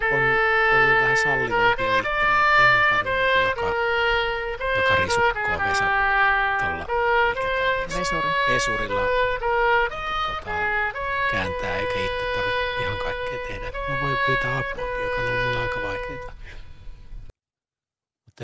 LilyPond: \new Staff \with { instrumentName = "oboe" } { \time 4/4 \tempo 4 = 118 a'2. ais'8 c''8 | d''2 c''4 ais'4~ | ais'4 c''4 ais'8 gis'8 g'4~ | g'4. ais'4 c''4 cis''8~ |
cis''4. b'4 ais'4 dis''8~ | dis''8 gis'4 cis''4 b'4.~ | b'2. cis''4~ | cis''4 b'2. | }